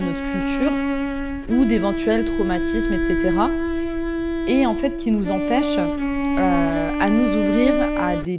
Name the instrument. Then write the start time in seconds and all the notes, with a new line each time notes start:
viola
0.00 C#4
1.49 E4
5.24 D4
5.98 C#4
6.73 D4